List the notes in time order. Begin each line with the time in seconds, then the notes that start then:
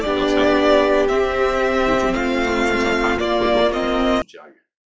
0.00 D4 G4 D5
0.06 B3
1.08 C4 E5
2.13 A3 F4 F5
3.18 A#3 D5
3.72 C4 D#5